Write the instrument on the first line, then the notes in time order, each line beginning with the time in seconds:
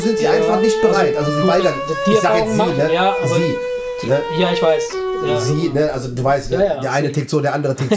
violin
0.00 A4
1.21 D5
1.60 C#5
2.45 B4
4.08 A#4
4.91 F#4